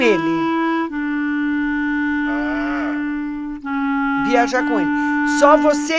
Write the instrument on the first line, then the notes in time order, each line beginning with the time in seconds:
clarinet
0.00 E4
0.88 D4
3.62 C#4
4.55 D4